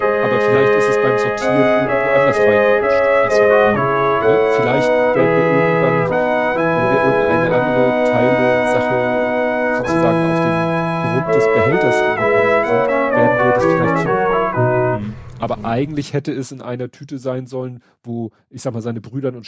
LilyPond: <<
  \new Staff \with { instrumentName = "trumpet" } { \time 4/4 \tempo 4 = 128 dis''2. fis''4 | e''4 dis''4 e''4 dis''4 | cis''4 fis''2 e''4~ | e''4 fis''4 gis''2 |
fis''1~ | fis''4 gis''2. | e''4 fis''4 e''4 fis''8 e''8 | d''4 cis''8 d''16 e''16 cis''4 b'4 | }
  \new Staff \with { instrumentName = "horn" } { \time 4/4 c''2. dis''4 | cis''4 c''4 cis''4 c''4 | gis'4 cis''4 b'2~ | b'1~ |
b'1~ | b'1 | cis''4 fis'4 b'4 cis''4~ | cis''8 b'4 ais'16 gis'16 ais'4 fis'4 | }
  \new Staff \with { instrumentName = "trombone" } { \time 4/4 gis'1~ | gis'2.~ gis'8 fis'8 | e'2 dis'4 gis'4~ | gis'4 dis'4 e'2 |
dis'1~ | dis'4 e'2.~ | e'4 dis'4 e'4. cis'8 | d'8 fis'8 g'8 cis'8 fis'8 e'8 dis'4 | }
  \new Staff \with { instrumentName = "tuba" } { \time 4/4 gis2. c'4 | cis'4 gis4 cis'4 gis4 | cis4 a4 b4 e4~ | e4 b4 e8 fis8 gis8 e8 |
b1~ | b4 e2. | a2 gis4 ais4 | b4 e4 fis4 b,4 | }
>>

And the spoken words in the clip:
Aber vielleicht ja. ist es beim Sortieren irgendwo anders reingerutscht. Ach so. Mh. Ne? Vielleicht werden wir irgendwann, wenn wir irgendeine andere Teile, Sache äh, sozusagen auf dem Grund des Behälters angekommen sind, werden wir das vielleicht finden. Mhm. Aber also. eigentlich hätte es in einer Tüte sein sollen, wo, ich sag mal, seine Brüder und